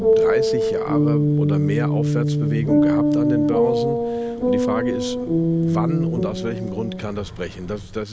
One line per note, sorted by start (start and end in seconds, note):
0.00 0.86 A3
0.86 2.63 D3
2.67 3.51 D4
3.51 4.39 A#3
4.40 5.26 B3
5.26 6.14 E3
6.16 7.04 F#3